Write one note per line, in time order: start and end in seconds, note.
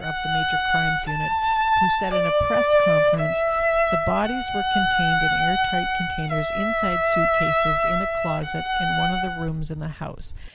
0.00 1.05 F#5
1.06 2.11 A5
2.11 3.16 D5
3.18 4.22 E5
4.22 6.29 F#5
6.29 8.39 E5
8.42 9.47 F#5